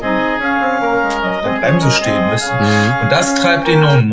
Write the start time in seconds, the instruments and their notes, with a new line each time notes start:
0.00 bassoon C4, saxophone D#4, oboe G#4, clarinet D#5
0.38 bassoon C#4, saxophone C#4, clarinet F5
0.60 bassoon C4
0.80 bassoon A#3, oboe A#4
1.03 bassoon G#3
1.20 bassoon F#3, clarinet D#5
1.42 bassoon G#3, saxophone C4, oboe G#4
1.61 bassoon F3, saxophone C#4, clarinet C#5
1.80 bassoon F#3, oboe A#4, clarinet D#5
2.00 bassoon G#3, saxophone C4, oboe G#4
2.39 bassoon C#3, saxophone C#4, clarinet F5
3.20 bassoon C#4
3.60 bassoon A#3, oboe A#4, clarinet G5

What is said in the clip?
dem äh, auf der Bremse stehen müssen. Mhm. Und das treibt ihn um.